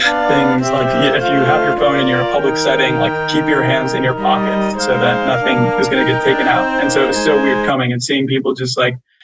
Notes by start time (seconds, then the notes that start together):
0.00 B3 D4 D5 F5
0.59 C4 G4 C5 E5
0.90 A#3
1.17 A3 F4 F5
1.77 A#3 A#4 D5
2.37 D#3 D#4 G5
4.16 G3 D#5
4.74 G#3 C5 F5
5.31 A#3 D4 A#4
5.92 D#4 G5
6.25 D4
6.53 C4 C5
6.84 A#3
7.13 G#3 G#5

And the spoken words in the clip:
things like if you have your phone and you're in a public setting like keep your hands in your pockets so that nothing is going to get taken out. And so it was so weird coming and seeing people just like